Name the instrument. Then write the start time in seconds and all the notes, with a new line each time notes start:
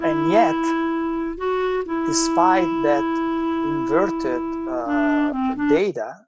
clarinet
0.00 E4
1.37 F#4
1.85 E4
4.85 D4
5.31 C4
5.55 D4